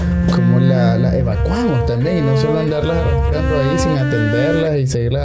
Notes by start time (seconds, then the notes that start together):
0.00 F3
1.34 A#3
2.03 A3
2.68 A#3
3.33 C4
3.98 D4